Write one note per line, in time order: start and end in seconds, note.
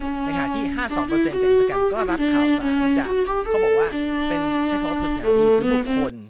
0.00 0.85 C#4
0.90 1.08 D4
1.08 1.30 E4
1.32 1.71 F#4
1.71 1.93 G4
1.96 2.07 F#4
2.08 2.17 E4
2.17 2.60 D4
2.60 3.04 C#4
3.05 3.25 F#4
3.25 3.45 G4
3.45 3.89 A4
3.91 5.22 D4
5.23 5.62 A3
5.62 5.83 B3
5.85 6.07 C4